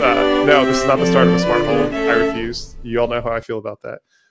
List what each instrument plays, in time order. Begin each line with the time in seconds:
0.00 cello B3, viola D4, violin G4 D5
0.47 cello C4, viola C4, violin E5
0.95 cello F3, violin A4 D5
1.41 cello D3, viola F4, violin B4
1.66 viola B3, violin G#4
1.90 cello A3, viola C#4, violin A4 E5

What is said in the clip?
Uh, no, this is not the start of a smart home. I refuse. You all know how I feel about that.